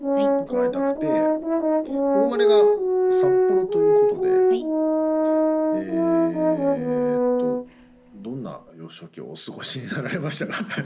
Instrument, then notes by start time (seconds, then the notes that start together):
horn
0.00 C#4
0.50 B3
0.72 C#4
0.95 D#4
1.41 E4
1.61 D#4
1.87 C#4
2.32 G#4
2.76 F#4
3.68 G#4
4.17 F#4
4.59 D#4
5.87 E4
6.33 D#4
6.55 C#4
6.75 B3